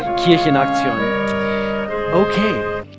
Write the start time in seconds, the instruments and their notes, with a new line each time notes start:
0.00 bassoon G#3, clarinet F4, oboe C#5, flute F5
0.49 clarinet C#4
0.95 bassoon G3, clarinet A#4, flute D#5
1.88 bassoon G#3, clarinet G#4, oboe C5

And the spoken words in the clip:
Kirchenaktion. Okay,